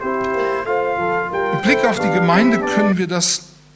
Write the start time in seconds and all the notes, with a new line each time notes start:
0.00 C4 E4 G4 C5
0.33 A#3
0.64 A3 F4 C5 F5
0.97 F3 A4
1.29 G3 A#4 G5
1.63 A3 E4 C5
1.95 B3 D4 G4 F5
2.28 C4 E4 E5
2.59 B3 D4 D5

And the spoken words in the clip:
Im Blick auf die Gemeinde können wir das